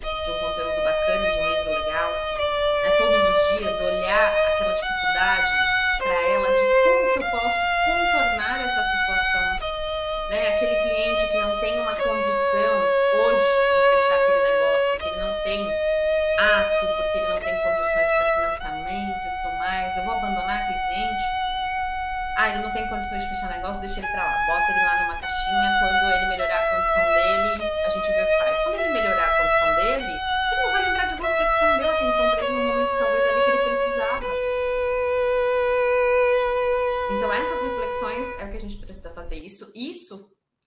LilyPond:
\new Staff \with { instrumentName = "violin" } { \time 4/4 \tempo 4 = 50 dis''2 d''4 dis''4 | fis''4 c''4 f''4 fis''4 | dis''2 cis''2~ | cis''8 dis''2 e''4 fis''8~ |
fis''1 | gis''4 fis''4 e''4 dis''4 | e''4 fis''4 e''8 dis''8 cis''4~ | cis''8 b'2.~ b'8 | }